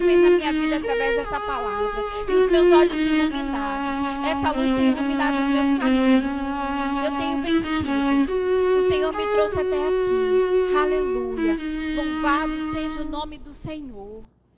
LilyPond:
\new Staff \with { instrumentName = "viola" } { \time 4/4 \tempo 4 = 145 f'4 dis'4 ais'4 gis'4~ | gis'4. fis'8 f'4 dis'4 | cis'2. c'4 | cis'2 c'4 cis'4~ |
cis'2 e'8 dis'8 cis'4 | fis'2 gis'4 fis'4~ | fis'2.~ fis'8 e'8 | dis'1 | }